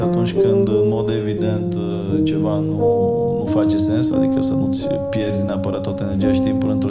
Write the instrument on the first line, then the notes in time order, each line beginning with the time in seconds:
tuba
0.00 F3
0.35 G3
0.67 G#3
1.36 F3
2.09 D#3
2.78 A#3
3.45 D#4
4.11 C4
4.81 C#4
6.20 C4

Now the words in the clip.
atunci când, în mod evident, uh, ceva nu, nu face sens, adică să nu-ți pierzi neapărat toată energia și timpul într-o